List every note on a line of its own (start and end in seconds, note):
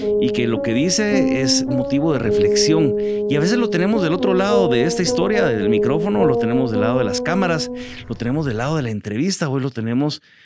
0.00 0.53 G#3
0.53 1.09 C#4
1.10 1.66 C4
1.67 2.23 C#4
2.24 3.91 G#3
3.91 4.19 C#4
4.19 4.47 B3
4.47 5.03 A#3
5.05 5.33 B3
5.33 5.59 A#3
5.59 6.15 G#3
6.17 6.72 A#3
6.72 7.84 B3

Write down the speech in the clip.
y que lo que dice es motivo de reflexión. Y a veces lo tenemos del otro lado de esta historia, del micrófono, lo tenemos del lado de las cámaras, lo tenemos del lado de la entrevista, hoy lo tenemos...